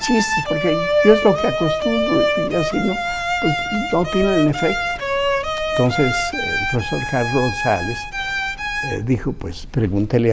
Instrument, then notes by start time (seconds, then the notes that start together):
violin
0.00 A5
0.45 D5
1.35 D#5
1.80 D5
2.50 D#5
2.72 F5
4.04 D#5
4.53 F5
5.00 C#5
5.43 D#5
5.89 F5
6.31 G5
6.79 G#5
8.11 G5
8.57 G#5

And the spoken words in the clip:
chistes, porque yo es lo que acostumbro y así no, pues no tienen efecto. Entonces el profesor Carlos González eh, dijo, pues pregúntele